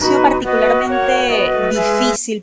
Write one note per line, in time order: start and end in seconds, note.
0.00 0.41 B2
0.00 0.42 D#4
0.00 0.43 F#4
0.00 0.43 B4
0.42 0.85 B3
0.42 1.72 F#4
0.42 0.87 B4
0.42 0.86 D#5
0.85 1.29 A#3
0.85 1.32 C#5
0.85 1.29 F#5
1.29 1.52 B3
1.29 2.16 B4
1.29 1.72 D#5
1.53 1.75 A3
1.73 2.16 G#3
1.73 2.16 G#4
1.73 2.16 E5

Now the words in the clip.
sido particularmente difícil